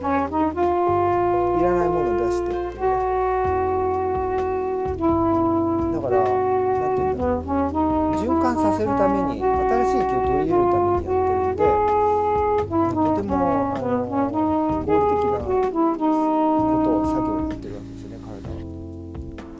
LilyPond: \new Staff \with { instrumentName = "saxophone" } { \time 4/4 \tempo 4 = 109 cis'8 dis'8 f'2.~ | f'4 fis'2.~ | fis'4 e'2 fis'4~ | fis'4 b8 cis'8 dis'4 e'8 dis'8 |
cis'4 fis'2 f'4 | fis'4 gis'2 e'8 dis'8 | cis'4 b8 cis'8 dis'4 gis'4 | fis'8 e'8 dis'2. | }